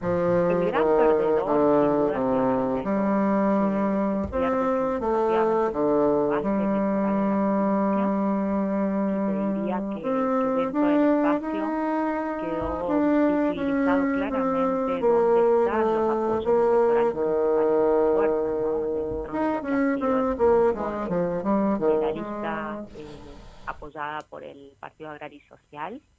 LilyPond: \new Staff \with { instrumentName = "bassoon" } { \time 4/4 \tempo 4 = 84 f4 dis4 d4 c4 | g2 c'4 a4 | d4 g2.~ | g2 c'4 d'4 |
dis'2 d'4 cis'4 | c'4 ais4 a4 ais4 | dis2. dis'8 cis'8 | c'8 ais8 gis8 f8 g8 dis8 gis4 | }